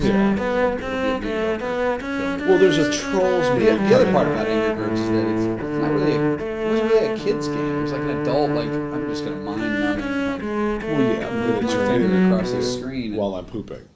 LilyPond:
\new Staff \with { instrumentName = "cello" } { \time 4/4 \tempo 4 = 150 g4 b4 c'4 a4 | b4 cis'4 d'4. cis'8 | b4 a8 g8 fis8 d8 a4 | a,2 d2 |
a2 d2~ | d1 | d'4 cis'4 gis4 a4 | ais4 b4 fis4 b,4 | }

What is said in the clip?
So Yeah. it'll it'll it'll be a mediocre film. That Well, there's a see. Trolls movie. The, the other part out. about Angry Birds is that it's it's not really a it wasn't really a kids game. It was like an adult like I'm just gonna mind numbing like well, yeah, but move my finger into, across the yeah, screen and- while I'm pooping.